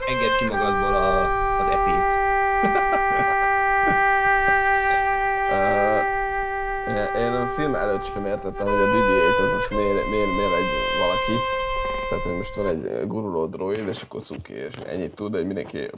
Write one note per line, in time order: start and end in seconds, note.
0.00 0.51 C5
0.51 8.65 G4
8.65 9.67 B4
9.70 12.72 C5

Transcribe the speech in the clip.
engedd ki magadból a, az epét. Uh, én a film előtt sem értettem, hogy a BB-8 az most miért, miért, miért egy valaki. Tehát, hogy most van egy guruló droid, és akkor cuki, és ennyit tud, hogy mindenki